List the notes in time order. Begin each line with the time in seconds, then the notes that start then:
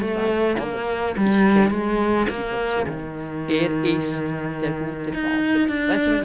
0.00 A3
0.58 A#3
1.17 G3
1.70 G#3
2.29 A#3
2.86 D#3
5.14 D#4
5.68 D4